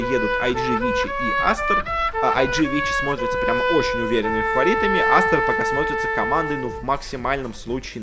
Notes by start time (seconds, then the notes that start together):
0.00 B4
0.54 A4
0.80 B4
1.06 C#5
1.56 D5
1.85 E5
2.13 A4
2.36 B4
2.62 C#5
3.17 B4
4.22 A4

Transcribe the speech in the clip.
едут IG, Vici и Aster. IG Vici смотрятся прямо очень уверенными фаворитами. Aster пока смотрится командой, ну, в максимальном случае